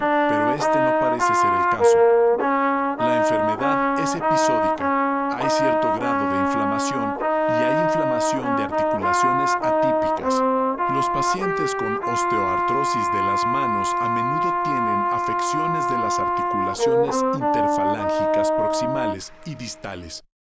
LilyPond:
\new Staff \with { instrumentName = "trombone" } { \time 4/4 \tempo 4 = 100 d'4 dis'4 f'4 ais4 | cis'4 dis'4 cis'4 dis'4 | cis'4 dis'4 cis'2 | dis'2 cis'8 dis'8 f'4 |
dis'4 c'4 f'4 g'4 | f'1~ | f'1 | ais8 c'8 d'4 dis'2 | }